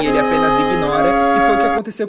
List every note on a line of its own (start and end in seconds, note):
0.00 0.90 C4
0.00 1.78 G#4
0.00 0.91 D#5
0.00 0.88 G#5
0.90 1.78 C#4
0.90 1.78 C#5
0.90 1.78 F5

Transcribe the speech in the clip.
e ele apenas ignora. E foi o que aconteceu